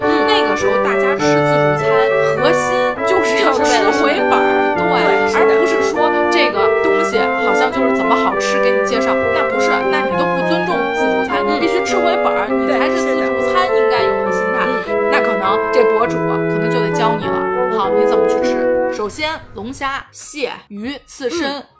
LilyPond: <<
  \new Staff \with { instrumentName = "trumpet" } { \time 4/4 \tempo 4 = 101 d''4. e''8 fis''4 e''4 | d''4 e''4 fis''4 g''4 | f''4 e''4 d''4 e''4 | f''4 e''4 d''4 e''4 |
f''8 g''8 gis''4 g''4 f''4~ | f''4 e''2. | d''4 e''4 c''4 b'4~ | b'4 a'4 gis'4 fis'4 | }
  \new Staff \with { instrumentName = "horn" } { \time 4/4 a'4 b'8 cis''8 d''4 cis''4 | b'4 a'2 g'4 | a'4. g'8 f'4 ais'4 | a'4 g'8 a'8 b'4 c''4~ |
c''2 ais'4 gis'8 ais'8 | d''4 c''2.~ | c''4 b'4 a'4 gis'4~ | gis'4 fis'4 e'2 | }
  \new Staff \with { instrumentName = "trombone" } { \time 4/4 fis'4 g'4 a'4. g'8 | fis'4 e'4 d'8 cis'8 d'4~ | d'4 cis'4 d'4 g'4 | c'8 d'8 e'8 f'8 g'2 |
c'4 f'8 dis'8 cis'8 dis'8 f'8 g'8 | gis'4 g'2 a'4~ | a'4 e'2.~ | e'8 d'8 cis'8 b16 a16 b2 | }
  \new Staff \with { instrumentName = "tuba" } { \time 4/4 d'4 g4 d4 a4 | b4 cis'4 d'4 b4 | f8 g8 a4 ais4 a8 g8 | a8 b8 c'4 g4 c'8 ais8 |
gis8 g8 f4 ais8 c'8 cis'4 | b4 c'4. b8 a8 g8 | fis4 gis4 a4 e4~ | e4 fis4 gis8 a8 b4 | }
>>